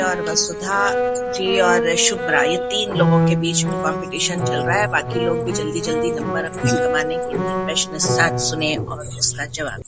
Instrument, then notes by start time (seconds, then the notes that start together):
double bass
0.00 G#3
0.74 B3
1.45 A#3
2.16 B3
2.94 E3
3.66 F#3
4.39 B2
5.11 A#3
5.49 G#3
5.85 A#3
6.23 F#3
6.60 B3
7.35 F#3
8.05 B2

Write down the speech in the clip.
और वसुधा जी और शुभ्रा ये तीन लोगों के बीच में कंपटीशन चल रहा है। बाकी लोग भी जल्दी जल्दी नंबर अपने कमाने के लिए प्रश्न साथ सुने और उसका जवाब